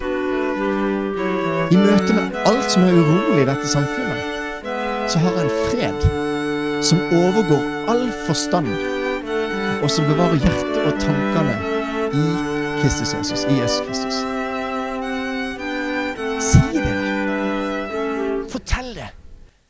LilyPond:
<<
  \new Staff \with { instrumentName = "violin" } { \time 4/4 \tempo 4 = 104 b'2 cis''4 d''8 fis''8 | e''4 cis''4 fis''2 | e''4 cis''4 fis''2~ | fis''2. g''4 |
fis''4 e''4 d''4 e''4~ | e''4 fis''2 d''4 | e''2 fis''4 g''4 | fis''4 g''4 e''2 | }
  \new Staff \with { instrumentName = "clarinet" } { \time 4/4 fis'4 g'2 a'4 | b'4 a'2. | b'4 a'2.~ | a'2. g'4 |
a'4. g'8 fis'4 b'4 | a'2. g'4~ | g'1 | a'4 b'2 a'8 g'8 | }
  \new Staff \with { instrumentName = "clarinet" } { \time 4/4 d'2 e'4 d'8 cis'8 | b4 e'4 d'2 | b4 e'4 d'2~ | d'1~ |
d'4 cis'4 d'2 | cis'4 d'2. | c'2. d'4 | c'4 d'2 cis'4 | }
  \new Staff \with { instrumentName = "cello" } { \time 4/4 b8 a8 g4 fis8 e8 fis4 | gis4 a4 d'2 | gis4 a4 d2~ | d2 d'4 b4 |
a8 g8 a4 b8 a8 g4 | a4 d2 b4 | c'2. b4 | a4 g2 a4 | }
>>